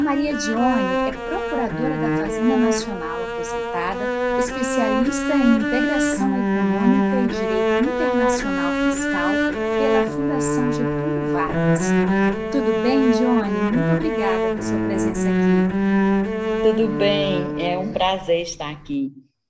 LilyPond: \new Staff \with { instrumentName = "cello" } { \time 4/4 \tempo 4 = 107 dis'8 d'8 c'4 ais4 dis4 | a4 ais2 b4 | c'4 cis'4 d'4 g4~ | g4 a4 b4 cis'4 |
d'4 a4 d2~ | d8 e8 fis8 g8 a2 | gis8 e8 a4 a,4 fis4 | g4 a4 d2 | }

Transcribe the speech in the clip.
Maria Dione é procuradora da Fazenda Nacional aposentada, especialista em integração econômica e direito internacional fiscal pela Fundação Getúlio Vargas. Tudo bem, Dione? Muito obrigada por sua presença aqui. Tudo bem, é um prazer estar aqui